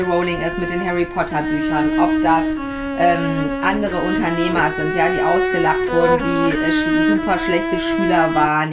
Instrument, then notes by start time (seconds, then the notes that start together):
cello
0.01 F4
1.30 D#4
2.56 C#4
3.90 D#4
4.23 E4
4.59 F#4
5.87 B3
6.19 C#4
6.53 D#4
7.17 E4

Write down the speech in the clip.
Rowling ist mit den Harry Potter Büchern, ob das ähm, andere Unternehmer sind, ja, die ausgelacht wurden, die äh, sch super schlechte Schüler waren,